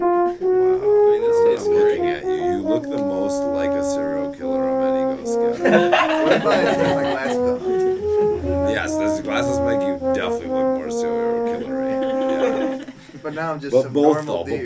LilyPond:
\new Staff \with { instrumentName = "horn" } { \time 4/4 \tempo 4 = 150 f'4 fis'4 gis'4 ais'4 | gis'4 f'8 fis'8 f'8 dis'8 cis'4~ | cis'2. c'4~ | c'4 ais4 f'4 dis'4 |
cis'2 b4 fis'4 | gis'4 cis'4 dis'4 cis'4~ | cis'4 c'8 ais8 c'4 ais4~ | ais4 c'2. | }